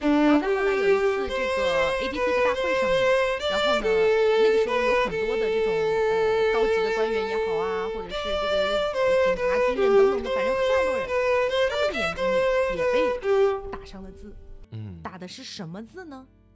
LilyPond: \new Staff \with { instrumentName = "violin" } { \time 4/4 \tempo 4 = 141 d'4 g'2 c''4~ | c''4 b'4 c''2 | d''4 a'2 b'4 | a'1~ |
a'2. d''4~ | d''4 c''4 b'4 g'4 | c''2 b'4 c''8 d''8 | e''8 c''4. b'4 g'4 | }